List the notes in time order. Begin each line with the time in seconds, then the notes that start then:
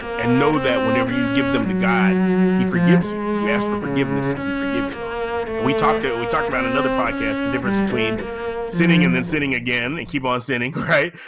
0.00 A#3
0.54 C4
1.09 C#4
1.64 F#3
2.74 F3
3.01 G#3
3.81 C#3
4.36 C#4
4.92 A#3
5.46 A3
6.01 A#3
6.51 C4
7.07 C#4
7.63 G3
7.91 A3
8.20 A#3
8.72 F3